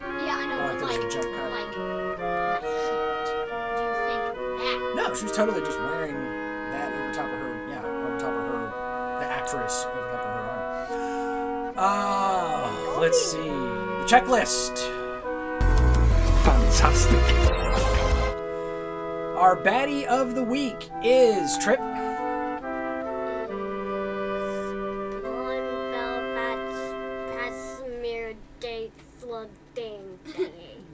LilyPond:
<<
  \new Staff \with { instrumentName = "flute" } { \time 4/4 \tempo 4 = 69 cis''2 dis''8 f''8 fis''4 | f''4 dis''2 b'4~ | b'4 cis''4 dis''2 | e''8 fis''4 e''8 dis''8 cis''4.~ |
cis''8 dis''4 b'4 e''4 dis''8~ | dis''8 e''2.~ e''8 | g''4 fis''4 e''4 d''4~ | d''4 e''2. | }
  \new Staff \with { instrumentName = "oboe" } { \time 4/4 gis'4 ais'4. d''8 dis''4 | d''4 b'4 ais'4 gis'4~ | gis'4 fis'2.~ | fis'4. b'2 ais'8~ |
ais'8 b'4 fis'4 b'4.~ | b'1~ | b'4 a'4 g'8 a'8 b'4~ | b'4 c''2. | }
  \new Staff \with { instrumentName = "clarinet" } { \time 4/4 f'2 fis'8 gis'8 ais'4~ | ais'8 gis'8 fis'4 g'4 dis'4~ | dis'4 cis'4 b2~ | b8 cis'4 b4 gis'4 fis'8~ |
fis'4. dis'4 e'8 gis'8 fis'16 gis'16 | a'8 gis'2.~ gis'8 | e'8 d'8 c'8 d'8 e'8 fis'8 g'4~ | g'1 | }
  \new Staff \with { instrumentName = "bassoon" } { \time 4/4 cis'8 c'8 ais8 gis8 fis8 f8 dis4 | ais4 b4 dis'4 gis4~ | gis4 ais4 b2~ | b8 ais4 gis4 e4 fis8~ |
fis8 b,4 b8 a8 gis8 e8 b8~ | b8 e2.~ e8~ | e4 a8 b8 c'4 g4~ | g4 c'2. | }
>>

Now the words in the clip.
Yeah, I know, or like but there was like a jump cut. like the hand. do you think that? No, she was totally just wearing that over top of her. Yeah, over top of her, the actress over top of her arm. Uh, let's see the checklist. Fantastic. Our baddie of the week is Trip. Is blonde velvet Casimir date slug thing thingy.